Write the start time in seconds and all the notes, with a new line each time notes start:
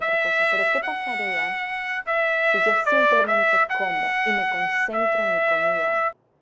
0.01 E5
0.82 F#5
2.06 E5
2.85 D5
3.27 E5
3.69 F#5
4.92 E5